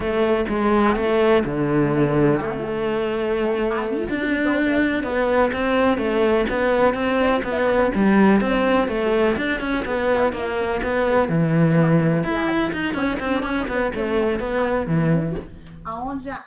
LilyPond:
\new Staff \with { instrumentName = "cello" } { \time 4/4 \tempo 4 = 125 a4 gis4 a4 d4~ | d4 a2.~ | a8 d'2 b4 c'8~ | c'8 a4 b4 c'4 b8~ |
b8 g4 c'4 a4 d'8 | cis'8 b4 ais4 b4 e8~ | e4. e'4 dis'8 cis'8 c'8 | cis'8 b8 a4 b4 e4 | }